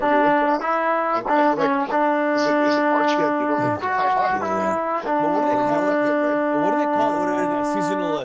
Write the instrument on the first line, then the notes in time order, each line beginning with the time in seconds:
trombone
0.00 D4
0.60 E4
1.28 D4
1.57 C#4
1.90 D4
3.81 F#4
4.41 E4
5.05 D4